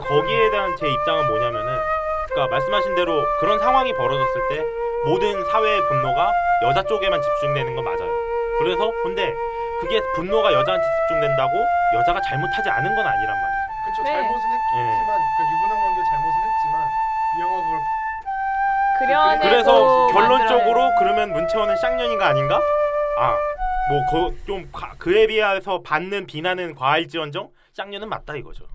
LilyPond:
\new Staff \with { instrumentName = "flute" } { \time 4/4 \tempo 4 = 79 c''4 d''4 dis''4 c''4 | d''4 c''4 ais'4 d''4 | f''4 d''4 ais'2~ | ais'4 c''8 d''8 e''4 f''4 |
g''2 a''2~ | a''1 | g''2 a''4 f''4 | e''4 d''2 fis''4 | }